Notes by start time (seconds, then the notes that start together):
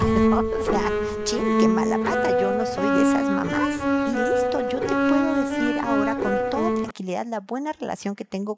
0.00 A3
0.71 G#3
1.37 A3
2.07 B3
2.76 C#4
3.46 D4
3.79 C#4
4.13 B3
4.85 C#4
5.50 D4
5.84 C#4
6.23 B3
6.55 A3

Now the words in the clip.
o sea, chin, qué mala pata, yo no soy de esas mamás. Y listo, yo te puedo decir ahora con toda tranquilidad la buena relación que tengo